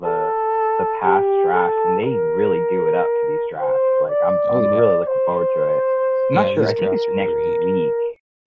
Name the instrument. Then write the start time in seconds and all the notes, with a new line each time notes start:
horn
0.02 A4
1.03 G4
1.52 A4
2.03 A#4
3.59 C5
4.08 D5
5.06 C5
6.62 A#4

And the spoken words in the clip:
the the past drafts, and they really do it up for these drafts. Like, I'm Oh, I'm yeah. really looking forward to it. I'm not Yeah, sure. I think it's next great. week.